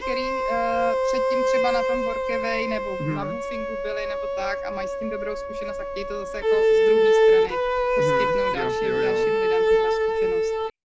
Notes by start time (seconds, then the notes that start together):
0.00 C5
3.20 C#5
6.41 A4
7.49 B4
8.57 A4